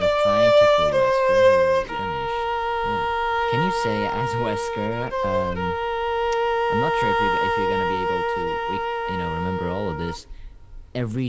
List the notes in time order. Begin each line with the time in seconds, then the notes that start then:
0.00 D5
0.91 C5
1.88 A#4
5.10 C5
5.54 A#4